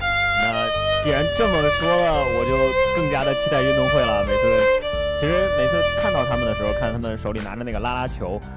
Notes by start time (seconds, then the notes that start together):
0.00 F5
0.52 D#5
1.04 D5
2.12 C5
3.21 D5
4.27 C5
4.81 D5